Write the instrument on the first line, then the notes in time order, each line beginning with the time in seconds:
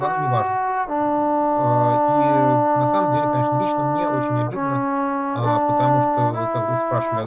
trombone
0.00 F#4
0.88 D4
4.51 C#4
5.44 D4
6.33 E4